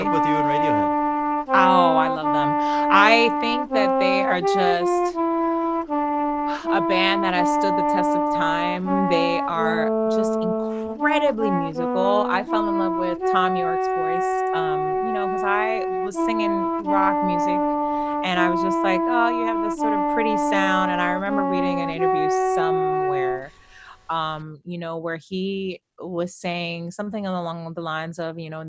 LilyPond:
\new Staff \with { instrumentName = "saxophone" } { \time 4/4 \tempo 4 = 82 d'2 c'4 d'4~ | d'4 c'4 g'8 f'8 e'4 | d'4 e'4 d'2 | cis'4 a2 d'8 cis'8 |
b4 e'4 fis'2~ | fis'2 e'4 d'4~ | d'4 e'2 d'4~ | d'4 cis'4 fis'2 | }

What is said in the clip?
up with you and Radiohead? Oh, I love them. I think that they are just a band that has stood the test of time. They are just incredibly musical. I fell in love with Thom Yorke's voice, um, you know, because I was singing rock music and I was just like, oh, you have this sort of pretty sound. And I remember reading an interview somewhere um, you know, where he was saying something along the lines of, you know, in